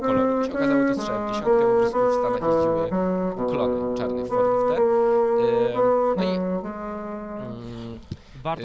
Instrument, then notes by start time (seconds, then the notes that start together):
bassoon
0.00 C4
0.53 C#4
0.96 G#3
1.43 A#3
1.91 B3
2.40 E3
2.90 F#3
3.35 B2
4.28 B3
4.75 A#3
5.73 B3
6.15 F#3
6.62 G#3